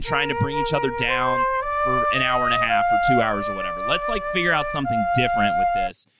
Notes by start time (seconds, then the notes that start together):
0.05 A#4
1.08 C5
1.61 D5
2.13 D#5
2.68 F5
3.21 D5
4.83 F5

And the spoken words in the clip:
trying to bring each other down for an hour and a half or two hours or whatever. Let's like figure out something different with this.